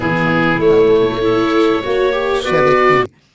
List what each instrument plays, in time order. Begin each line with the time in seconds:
0.00 tuba E3, viola B3, clarinet E4, oboe G#4
0.59 tuba A3, viola A3, oboe C#5
1.21 viola E4, clarinet A4
1.83 tuba A#3, viola F#4, clarinet C#5
2.12 viola G4
2.42 tuba B3, viola F#4, clarinet B4, oboe D5